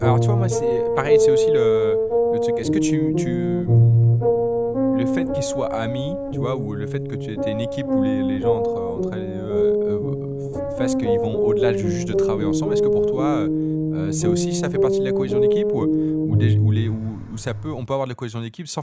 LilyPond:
\new Staff \with { instrumentName = "tuba" } { \time 4/4 \tempo 4 = 114 ais,4 ais4 a2 | ais4 dis4 f4 ais,4 | ais4 c'4 cis'2 | cis2 cis'4 c'4 |
ais4 fis4 gis4 cis4 | cis'8 c'8 ais8 gis8 g8 f8 g8 dis8 | gis4 dis2 f4 | g4 gis4 dis4 gis,4 | }